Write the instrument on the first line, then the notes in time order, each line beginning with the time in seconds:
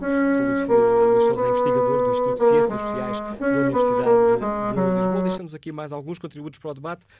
bassoon
0.00 C#4
0.67 A#3
1.35 B3
2.38 A#3
2.68 G#3
3.40 C#4
3.71 B3
4.03 A#3
4.40 G#3
4.75 F#3